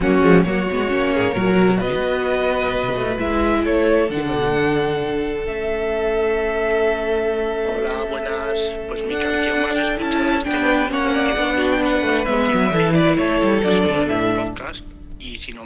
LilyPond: <<
  \new Staff \with { instrumentName = "violin" } { \time 4/4 \tempo 4 = 132 fis'4 cis''2. | dis''2. e''4 | cis''4 fis''2. | e''1~ |
e''1 | fis''4. g''8 a''4 g''4 | fis''4.~ fis''16 g''16 fis''4 e''4~ | e''8 d''8 cis''4 d''4 e''4 | }
  \new Staff \with { instrumentName = "violin" } { \time 4/4 cis'4 fis'4. gis'8 ais'4 | b'1 | a'1~ | a'1~ |
a'1~ | a'2. b'4 | cis''8 d''4 fis'8 b'2 | a'8 b'8 a'2. | }
  \new Staff \with { instrumentName = "viola" } { \time 4/4 ais8 gis8 ais8 b8 cis'4 fis'4~ | fis'2. e'4~ | e'4 d'2. | cis'1~ |
cis'1 | d'2 e'4 d'4 | cis'4 d'2 b4 | e'2 d'2 | }
  \new Staff \with { instrumentName = "cello" } { \time 4/4 fis8 f8 fis8 gis8 ais4 fis4 | b2~ b8 a8 gis4 | a4 d2. | a1~ |
a1 | d'2 cis'4 b4 | ais4 b4. a8 gis8 fis8 | e4 a8 g8 fis8 d8 a,4 | }
>>